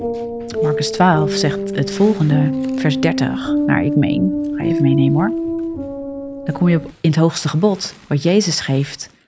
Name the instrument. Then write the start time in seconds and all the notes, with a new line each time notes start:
tuba
0.00 A#3
0.52 A3
1.12 G3
2.28 C4
3.44 D4
4.59 E4
5.75 C#4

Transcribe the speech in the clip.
Marcus 12 zegt het volgende, vers 30. Nou, ik meen, ga je even meenemen hoor. Dan kom je op in het hoogste gebod, wat Jezus geeft.